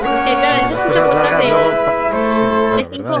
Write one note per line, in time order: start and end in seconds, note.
0.00 0.72 A#3
0.00 0.73 C#4
0.00 0.72 C#5
0.00 0.70 F#5
0.72 1.41 B3
0.72 1.45 F#4
0.72 2.11 B4
0.72 1.43 D5
1.41 2.11 G#3
1.41 2.81 E4
1.41 2.12 E5
2.12 2.81 A3
2.12 2.81 A4
2.12 2.81 C5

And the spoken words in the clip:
Bueno, es que claro, él se escucha largas de. luego... Sí, claro, cinco ¿verdad?